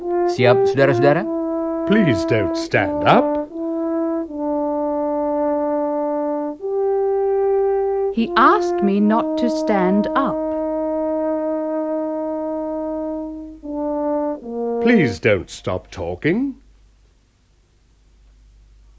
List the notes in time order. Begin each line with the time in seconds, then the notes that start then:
0.00 F4
0.36 G4
0.78 F4
1.14 E4
2.72 D4
3.50 E4
4.28 D4
6.59 G4
8.19 F4
8.94 D#4
13.63 D4
14.42 A#3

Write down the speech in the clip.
Siap, saudara-saudara? Please don't stand up. He asked me not to stand up. Please don't stop talking.